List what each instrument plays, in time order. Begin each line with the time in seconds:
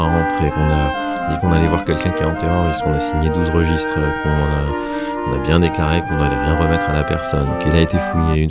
0.00 bassoon B3, clarinet D4, oboe G4, flute G5
0.45 bassoon C4, clarinet D#4, oboe C5, flute G#5
0.71 flute G5
0.93 bassoon G#3, clarinet D4, flute F5
1.17 clarinet C4
1.39 bassoon G3, clarinet D4, oboe B4, flute G5
1.62 flute F5
1.83 bassoon C4, clarinet D#4, oboe G4, flute D#5
2.11 bassoon A#3
2.32 bassoon G#3, oboe C5, flute F5
2.79 bassoon A#3, clarinet D4, oboe A#4
3.23 bassoon D#3, clarinet D#4, flute G5
4.16 bassoon D#4
4.64 bassoon D4, clarinet F4, flute A#5
4.88 clarinet D#4
5.12 clarinet F4
5.35 flute G#5
5.57 bassoon D#4, clarinet D#4, flute G5
6.05 bassoon B3, clarinet D4, oboe G4
6.52 flute F5
6.96 bassoon C4, clarinet C4, flute E5
7.43 bassoon F3, oboe A4, flute D5
7.89 bassoon G3, clarinet B3, oboe G4
8.14 oboe D4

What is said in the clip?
à rentrer, qu'on a dit qu'on allait voir quelqu'un qui est en terroriste, qu'on a signé 12 registres, qu'on a, bien déclaré qu'on n'allait rien remettre à la personne, qu'il a été fouillé une